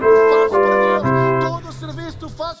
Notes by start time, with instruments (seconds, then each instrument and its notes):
0.00 tuba A3, trombone E4, horn A4, trumpet C5
0.51 tuba G3, trombone F4, horn B4, trumpet D5
1.01 tuba C3, trombone E4, horn G4, trumpet C5